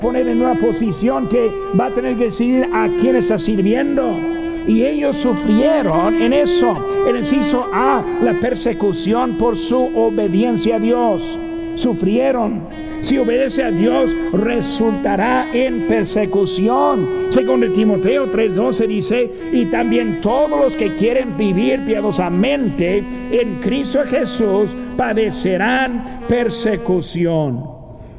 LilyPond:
\new Staff \with { instrumentName = "viola" } { \time 4/4 \tempo 4 = 71 e'4 g'2 f'4 | e'2 d'4 e'8 f'8 | g'8 d'8 g'8 f'8 e'2~ | e'2. dis'4 |
e'4 cis'4 dis'8 e'8 fis'4~ | fis'2. e'4 | dis'4 cis'2 b4~ | b2. ais4 | }